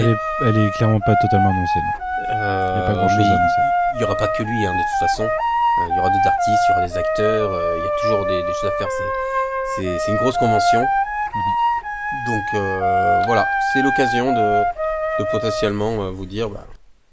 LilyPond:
\new Staff \with { instrumentName = "flute" } { \time 4/4 \tempo 4 = 122 dis''2 f''8 fis''8 gis''4 | fis''2 f''2 | dis''4 gis''4 g''8 dis''8 ais''4 | g''4 f''4 dis''4 d''4~ |
d''2 c''2 | dis''4 f''4 g''8 gis''8 ais''4 | gis''2 f''4 g''4~ | g''4 f''4 dis''2 | }